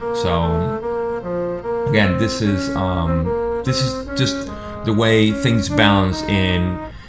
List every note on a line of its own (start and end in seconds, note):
0.00 0.40 A#3
0.41 0.81 A3
0.81 1.21 A#3
1.22 1.62 F3
1.62 2.01 A#3
2.01 2.41 C4
2.44 3.05 C#4
3.05 3.24 C4
3.24 3.64 A#3
3.64 4.04 C4
4.05 4.46 C#4
4.46 5.26 G#3
5.26 5.66 C#4
5.68 6.09 D4
6.10 6.91 D#4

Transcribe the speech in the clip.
So again, this is um, this is just the way things balance in